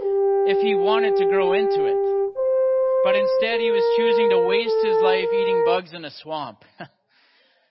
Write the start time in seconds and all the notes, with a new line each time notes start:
0.00 G4
2.35 C5
3.49 A#4
4.64 A4
5.20 A#4